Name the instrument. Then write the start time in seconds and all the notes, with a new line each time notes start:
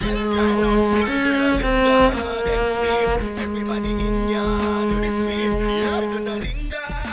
cello
0.01 G#3
1.07 C#4
1.62 C4
2.12 A#3
3.19 G#3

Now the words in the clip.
to Let's the right. Now sweep. Make we do na linger, then sweep. Everybody in ya, do the sweep. Yep. Make we do na linger,